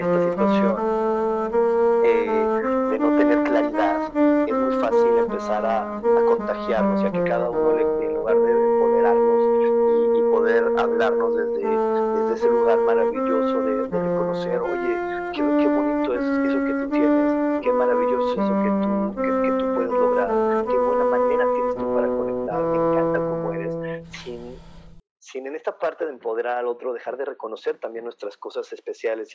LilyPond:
\new Staff \with { instrumentName = "bassoon" } { \time 4/4 \tempo 4 = 80 f8 g8 a4 ais4 a8 c'8 | d'4 dis'8 d'8 c'8 ais8 gis4 | ais8 gis8 g8 f8 dis4 ais4~ | ais2.~ ais8 a8~ |
a8 ais4 c'4 f4 f'8~ | f'8 d'4 cis'4 d'4 b8~ | b8 g4 c'4 b8 a8 b8~ | b4 b,4 e2 | }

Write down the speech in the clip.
esta situación eh, de no tener claridad, es muy fácil empezar a, a contagiarnos y a que cada uno, le, en lugar de empoderarnos y, poder hablarnos desde, desde ese lugar maravilloso de, de reconocer, oye, qué, qué, bonito es eso que tú tienes, qué maravilloso es eso que tú, que, que tú puedes lograr, qué buena manera tienes tú para conectar, me encanta cómo eres, sin sin en esta parte de empoderar al otro, dejar de reconocer también nuestras cosas especiales